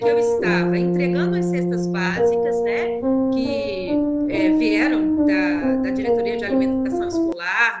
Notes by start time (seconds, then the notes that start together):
0.01 A#3
0.42 F3
2.16 A#3
3.02 C4
3.44 C#4
3.87 D4
4.33 D#4
5.17 D4
5.62 C4
6.04 A#3
6.49 C4
6.92 F4
7.11 E4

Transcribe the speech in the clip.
que eu estava entregando as cestas básicas, né? Que é, vieram da, da diretoria de alimentação escolar,